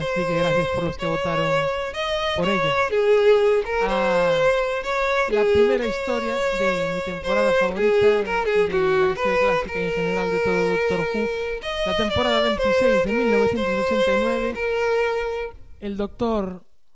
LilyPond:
\new Staff \with { instrumentName = "violin" } { \time 4/4 \tempo 4 = 124 c''2 cis''2 | dis''4 cis''4 gis'4. ais'8 | c''2 cis''4 gis'4 | cis''2. c''4 |
gis'4 ais'8 gis'8 fis'4 b'4 | ais'1 | dis''4 d''4 c''4 ais'4 | c''2 ais'2 | }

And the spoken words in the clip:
así que gracias por los que votaron por ella. A la primera historia de mi temporada favorita de la serie clásica y en general de todo Doctor Who la temporada 26 de 1989, el Doctor